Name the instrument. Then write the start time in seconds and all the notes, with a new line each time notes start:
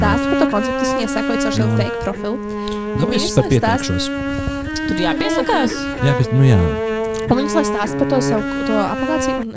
cello
0.00 C#4
0.51 C4
1.04 C#4
1.60 A#3
2.15 G#3
3.61 C#4
4.65 D#4
5.17 E4
5.44 D#4
5.72 C#4
5.98 B3
6.22 A3
7.30 G#3
7.87 C#3
8.37 C#4
8.88 C4